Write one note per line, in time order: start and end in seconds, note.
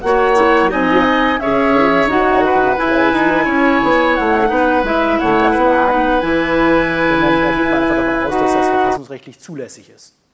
0.00 0.72 A#3
0.00 0.35 F#4
0.00 0.71 C#5
0.00 0.69 F#5
0.35 0.69 E4
0.69 1.39 C4
0.69 1.38 D#4
0.69 1.40 D#5
0.69 1.39 G#5
1.39 2.06 C#4
1.39 2.09 G#4
1.39 2.45 C#5
1.39 2.08 E5
2.06 2.75 D#4
2.06 2.76 F#4
2.06 2.77 F#5
2.45 3.44 B4
2.76 4.47 E4
2.76 3.12 E4
2.76 4.15 G#5
3.12 3.46 D#4
3.44 3.81 C#4
3.44 4.48 C#5
3.83 4.17 B3
4.15 4.50 A3
4.15 4.84 F#5
4.47 4.83 B3
4.47 4.81 D#4
4.47 5.18 B4
4.83 5.17 G#3
4.83 5.87 E4
4.83 5.19 E5
5.19 5.56 A3
5.19 5.51 C#5
5.19 6.20 F#5
5.51 6.22 B3
5.51 8.96 B4
5.88 6.21 D#4
6.20 7.60 E3
6.20 8.27 E4
6.20 8.27 G#5
7.62 8.30 E4
8.27 8.97 D#4
8.27 8.96 F#4
8.27 8.97 F#5